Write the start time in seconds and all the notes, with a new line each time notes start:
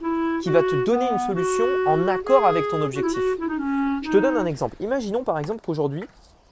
0.00 E4
0.43 F#4
0.87 B3
1.32 F#4
2.23 G#4
2.93 F#4
3.02 E4
3.13 F#4
3.38 E4
3.47 D#4
3.57 C#4
4.01 D#4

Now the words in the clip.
qui va te donner une solution en accord avec ton objectif? Je te donne un exemple. Imaginons par exemple qu'aujourd'hui,